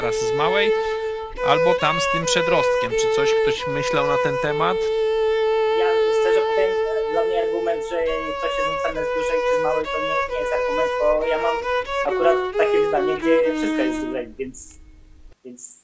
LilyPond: \new Staff \with { instrumentName = "violin" } { \time 4/4 \tempo 4 = 134 a'2. b'4 | cis''4 b'4. a'4. | b'2 a'2~ | a'1~ |
a'2 cis''2 | b'2 cis''4 b'4~ | b'4 ais'4 b'8 cis''8 fis'4 | gis'4 fis'8 e'8 dis'2 | }